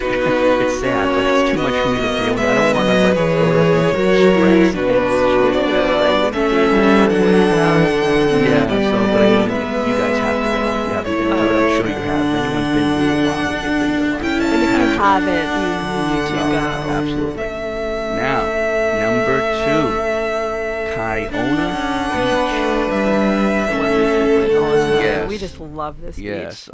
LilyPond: <<
  \new Staff \with { instrumentName = "violin" } { \time 4/4 \tempo 4 = 76 b'4 cis''4 dis''4 e''8 dis''8 | cis''2 b'4 d''4 | e''4 fis''2 d''4 | e''2 cis''4 fis''4~ |
fis''2 g''16 a''8 g''16 fis''4~ | fis''2 e''2~ | e''2. fis''4~ | fis''4 e''2 fis''4 | }
  \new Staff \with { instrumentName = "violin" } { \time 4/4 fis'2. b'4~ | b'4 ais'4 fis'2 | a'2. g'8 a'8 | b'2 a'2~ |
a'1~ | a'1~ | a'1 | b'2 a'2 | }
  \new Staff \with { instrumentName = "viola" } { \time 4/4 dis'4 cis'4 b2 | gis'4 fis'8 e'8 d'2 | cis'4 d'4. c'8 b4~ | b2 e'4 d'4~ |
d'2 e'4 d'4~ | d'2 cis'2~ | cis'2. d'4~ | d'2 cis'4 a4 | }
  \new Staff \with { instrumentName = "cello" } { \time 4/4 b4 ais4 b8 ais8 gis8 fis8 | e4 fis4 b,4 b4 | a8 g8 fis8 e8 d4 g4 | gis2 a4 d4~ |
d4 d'4 cis'4 d'4 | d2 a2~ | a2. d'8 cis'8 | b8 a8 g4 a4 d4 | }
>>